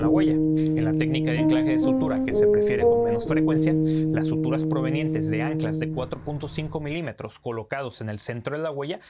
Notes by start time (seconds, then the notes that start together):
0.00 D#3
1.36 D#4
1.82 C4
2.32 G#3
2.79 A#3
3.25 D#3